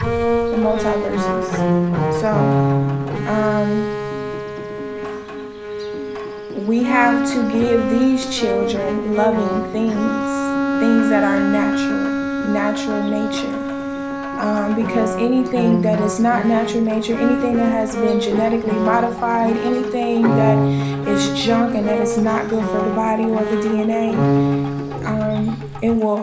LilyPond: \new Staff \with { instrumentName = "double bass" } { \time 4/4 \tempo 4 = 77 ais4 gis8 fis8 f8 dis8 cis4 | gis1~ | gis8. cis'4 c'4 ais8 gis8 ais16 | fis8. cis'2.~ cis'16~ |
cis'2. fis4 | f8 fis8 gis4 cis'8 c'8 ais8 gis8 | fis4 gis4 cis4 cis'8 c'8 | ais8 gis8 fis4 gis4 cis4 | }